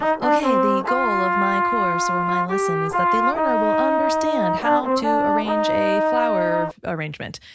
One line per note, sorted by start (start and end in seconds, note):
0.00 0.18 D#4
0.23 0.42 D4
0.42 0.84 C4
0.86 2.49 F4
2.49 2.91 G4
2.93 3.35 F4
3.36 4.62 D#4
4.62 4.83 D4
4.84 5.02 C4
5.02 5.44 D4
5.47 6.71 D#4